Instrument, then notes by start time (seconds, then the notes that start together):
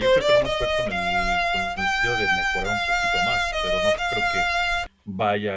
violin
0.01 C5
0.20 D5
0.45 D#5
0.90 F5
1.76 G5
2.64 F5
3.52 D#5
3.97 F5